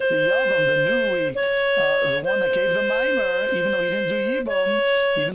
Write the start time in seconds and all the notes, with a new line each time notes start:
0.00 C5
1.35 C#5
2.23 C5
4.46 C#5